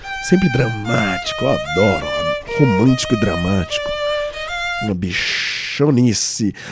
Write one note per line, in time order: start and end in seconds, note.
0.02 0.84 G5
0.84 1.24 F5
1.24 1.65 D#5
1.65 2.01 F5
2.01 2.42 D5
2.47 2.86 A#4
2.86 3.68 D#5
3.69 4.30 D5
4.33 4.48 D#5
4.48 4.89 F5